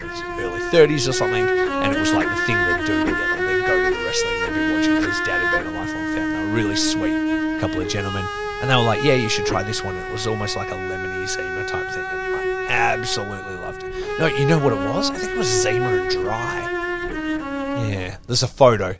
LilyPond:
\new Staff \with { instrumentName = "cello" } { \time 4/4 \tempo 4 = 107 f'2 fis'4 cis'8 dis'8 | f'4 dis'8 f'8 fis'4 ais'4 | dis'4 f'4 dis'2~ | dis'2 gis'2~ |
gis'4 fis'2.~ | fis'1~ | fis'4 gis'4 cis'4 fis'4~ | fis'4 f'4. dis'8 cis'4 | }